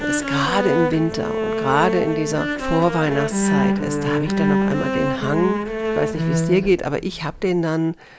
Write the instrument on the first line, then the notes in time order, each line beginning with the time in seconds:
cello
0.00 D4
0.22 C#4
0.45 B3
0.94 A3
2.36 D4
2.59 C4
2.83 A#3
3.09 A3
3.30 G3
3.78 D3
4.26 G3
4.72 C4
5.19 G#3
5.66 A3
6.15 E3